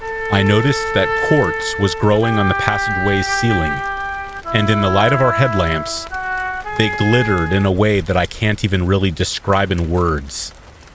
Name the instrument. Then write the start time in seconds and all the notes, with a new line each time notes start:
oboe
0.00 A4
2.20 G4
4.43 E4
6.10 F#4
6.64 G#4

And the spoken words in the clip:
I noticed that quartz was growing on the passageway's ceiling, and in the light of our headlamps, they glittered in a way that I can't even really describe in words.